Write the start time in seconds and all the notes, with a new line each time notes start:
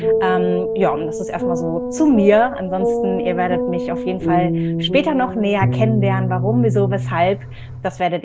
0.00 A3
1.39 B3
2.13 C#4
2.78 A#3
3.49 B3
4.21 E3
4.87 F#3
5.60 B2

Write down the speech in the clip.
Ähm, ja, und das ist erstmal so zu mir. Ansonsten, ihr werdet mich auf jeden Fall später noch näher kennenlernen, warum, wieso, weshalb. Das werdet